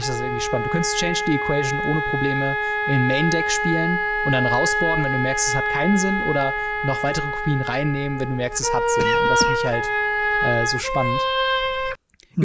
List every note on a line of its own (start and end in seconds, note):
0.00 8.61 G#4
8.62 9.71 A#4
9.71 10.82 G#4
10.83 11.94 C5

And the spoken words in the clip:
ich das halt irgendwie spannend. Du könntest Change the Equation ohne Probleme in Main Deck spielen und dann rausboarden, wenn du merkst, es hat keinen Sinn, oder noch weitere Kopien reinnehmen, wenn du merkst, es hat Sinn. Und das finde ich halt äh, so spannend. Mhm.